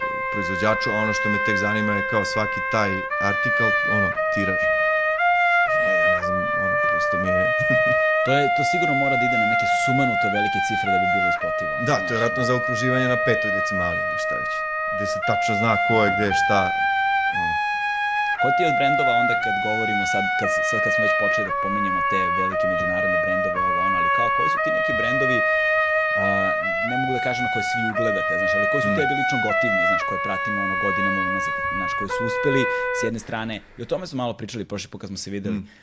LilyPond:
\new Staff \with { instrumentName = "trumpet" } { \time 4/4 \tempo 4 = 58 c''2. d''4 | dis''4 f''8 dis''8 d''4 dis''4 | f''2 g''8 f''8 dis''4~ | dis''2~ dis''8. f''4 g''16~ |
g''8. gis''4 f''4 fis''4 dis''16~ | dis''8. cis''4 dis''4 cis''4 dis''16~ | dis''4.~ dis''16 e''16 fis''4 dis''4 | fis''8 e''8 cis''2 b'4 | }